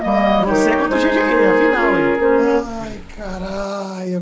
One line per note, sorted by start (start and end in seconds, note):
0.00 0.47 G3
0.00 0.45 A#3
0.00 0.43 D#5
0.00 0.46 D#5
0.44 0.88 D#3
0.44 1.73 D#4
0.44 0.90 G4
0.44 0.88 C#5
0.88 1.32 G#3
0.88 2.64 G#4
0.88 1.76 C5
1.33 1.75 A#3
1.73 2.18 C#4
1.73 2.17 F4
1.73 2.21 A#4
2.18 2.61 A#3
2.18 2.64 C#4
2.18 2.42 C5
2.42 2.64 C#5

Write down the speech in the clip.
mano. Você contra o GG, é a final, hein? Ai, caralho.